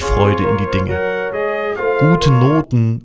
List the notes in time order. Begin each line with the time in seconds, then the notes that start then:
0.00 C#4 F4 G#4 C#5
0.21 C4
0.41 A#3 A#4
0.66 C5
0.86 F#3 A#4 C#5 F#5
1.31 G#3 G#4 D#5
1.75 A3 F4 C5 F5
2.17 A#3 A#4 C#5